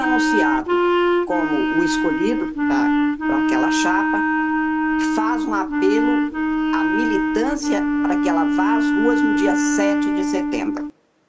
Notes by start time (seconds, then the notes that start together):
0.00 D#4
0.66 F4
1.26 D#4
2.54 D4
3.17 D#4
5.68 D4
6.30 D#4
7.60 D4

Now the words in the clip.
anunciado como o escolhido para aquela chapa, faz um apelo à militância para que ela vá às ruas no dia 7 de setembro,